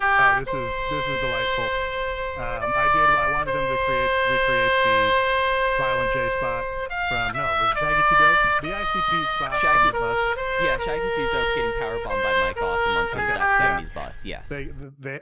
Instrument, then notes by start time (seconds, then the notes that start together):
oboe
0.00 G4
0.46 C5
2.60 D5
3.46 C5
6.89 F5
7.33 E5
7.75 D5
8.63 D#5
9.50 D5
9.93 A#4
10.36 C5
10.78 A#4
12.09 C5
12.56 A#4
13.16 G#4
13.39 G4